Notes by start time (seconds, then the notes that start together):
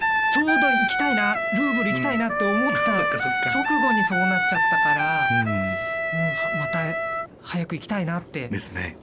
0.00 A5
0.46 G5
0.89 F#5
1.35 E5
2.28 D5
3.19 F#5
3.64 A5
4.11 F#5
4.54 A5
4.98 G5
5.45 E5